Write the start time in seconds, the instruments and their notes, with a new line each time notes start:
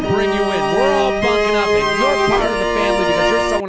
0.00 tuba G3, cello G4, violin D#5 A#5
1.20 tuba G#3, cello G#4, violin C6
1.79 cello G4
2.39 tuba A#3, cello F4, violin D5 A#5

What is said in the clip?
bring you in. We're all bunking up, and you're part of the family because you're someone